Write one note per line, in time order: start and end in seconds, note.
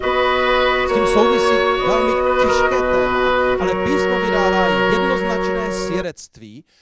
0.00 0.88 B3
0.00 6.04 F#4
0.00 0.88 B4
0.00 0.89 D#5
0.88 1.78 A#3
0.88 2.22 C#5
0.88 1.78 C#5
1.78 2.68 B3
1.78 3.57 D#5
2.25 2.46 B4
2.46 2.69 A#4
2.68 3.58 B2
2.68 3.57 B4
3.57 6.04 F#3
3.57 6.04 A#4
3.57 6.04 C#5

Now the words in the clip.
S tím souvisí velmi těžké téma, ale písmo vydává jednoznačné svědectví,